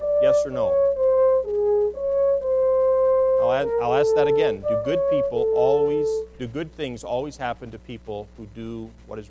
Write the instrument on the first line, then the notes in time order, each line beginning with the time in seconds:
horn
0.00 D5
0.50 C#5
0.95 C5
1.43 G#4
1.94 C#5
2.41 C5
3.60 A#4
3.84 A4
4.62 D5
4.83 C#5
5.32 A4